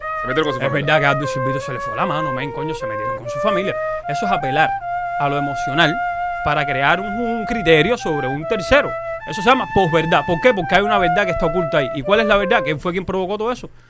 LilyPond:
\new Staff \with { instrumentName = "flute" } { \time 4/4 \tempo 4 = 150 dis''4 c''8 cis''8 dis''4 c''4 | cis''4 c''4 ais'4 c''4 | d''4 dis''4 f''4 g''4 | f''1~ |
f''1 | g''4 e''2 a''4~ | a''2~ a''8 g''8 f''4 | e''2 d''4 c''4 | }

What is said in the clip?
Se metieron con su es familia. verdad que a Aldo y Silvito se le fue la mano, men, coño, se metieron con su familia. Eso es apelar a lo emocional para crear un, un criterio sobre un tercero. Eso se llama posverdad. ¿Por qué? Porque hay una verdad que está oculta ahí. ¿Y cuál es la verdad? ¿Quién fue quien provocó todo eso?